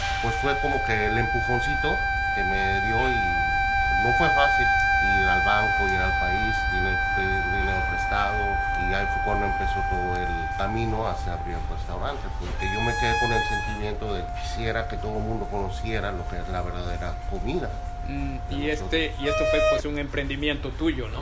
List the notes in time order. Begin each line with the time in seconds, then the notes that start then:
0.00 G5
12.58 G#5
13.91 F5
19.25 D#5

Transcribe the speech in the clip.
Pues fue como que el empujoncito que me dio y no fue fácil ir al banco, ir al país, pedir dinero prestado y ahí fue cuando empezó todo el camino hacia abrir el restaurante, porque yo me quedé con el sentimiento de que quisiera que todo el mundo conociera lo que es la verdadera comida. Mm, y, este, y esto fue pues un emprendimiento tuyo, ¿no?